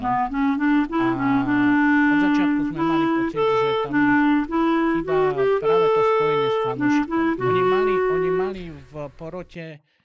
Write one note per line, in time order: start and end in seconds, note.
0.00 0.29 B3
0.29 0.57 C#4
0.57 0.85 D4
0.89 1.15 E4
1.15 1.44 C#4
1.44 2.74 D4
2.74 3.32 E4
3.33 3.88 A4
3.88 4.46 D4
4.47 5.03 E4
5.03 5.32 F#4
5.34 5.61 G4
5.61 6.76 A4
6.76 7.05 D4
7.07 7.36 E4
7.37 8.52 F#4